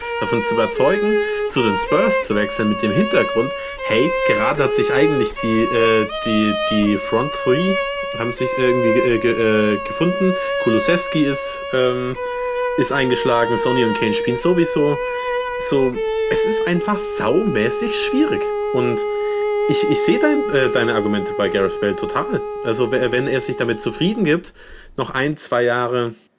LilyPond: \new Staff \with { instrumentName = "violin" } { \time 4/4 \tempo 4 = 79 ais'4 gis'4 ais'8 c''8 cis''4~ | cis''4 c''4 gis'4 cis''4 | dis''4 cis''2 c''4 | cis''1 |
b'4 ais'2 b'4~ | b'4 a'4 gis'2~ | gis'1~ | gis'1 | }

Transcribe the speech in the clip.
davon zu überzeugen, zu den Spurs zu wechseln mit dem Hintergrund, hey, gerade hat sich eigentlich die, äh, die, die Front Three haben sich irgendwie äh, äh, gefunden. Kulusewski ist, ähm, ist eingeschlagen, Sony und Kane spielen sowieso. So, es ist einfach saumäßig schwierig. Und ich, ich sehe dein, äh, deine Argumente bei Gareth Bale total. Also, wenn er sich damit zufrieden gibt, noch ein, zwei Jahre